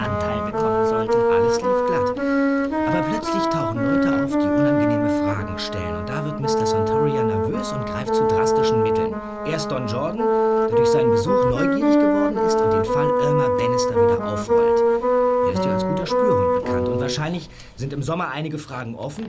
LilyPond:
\new Staff \with { instrumentName = "bassoon" } { \time 4/4 \tempo 4 = 112 gis4 a4 ais4 b4 | cis'4 dis'4 e'4 cis'4 | d'2 gis2 | a2 gis4 a4~ |
a4 gis2 a4 | ais4 b8 cis'8 d'4 a4 | b2 ais8 gis8 ais4 | b4 fis4 b4 b,4 | }